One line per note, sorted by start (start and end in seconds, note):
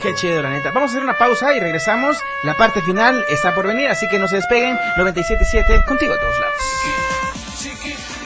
0.00 1.08 C#5
1.08 1.45 D5
1.47 2.19 E5
2.19 2.92 C#5
2.94 3.64 D5
3.64 4.37 E5
4.39 5.12 F5
5.16 5.87 E5
5.87 6.59 D5
6.59 7.32 C5